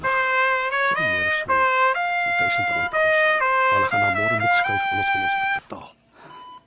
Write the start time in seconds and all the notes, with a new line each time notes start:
0.03 C5
0.71 C#5
0.95 D#5
1.48 C5
1.94 F5
2.92 D#5
3.40 C5
3.90 F5
4.14 E5
4.39 F5
4.64 G5